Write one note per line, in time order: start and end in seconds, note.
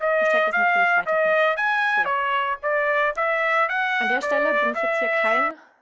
0.00 0.52 D#5
0.52 1.05 F5
1.05 1.56 D#5
1.56 2.05 G#5
2.05 2.57 C#5
2.62 3.15 D5
3.16 3.68 E5
3.68 4.21 F#5
4.21 4.74 D5
4.74 5.51 E5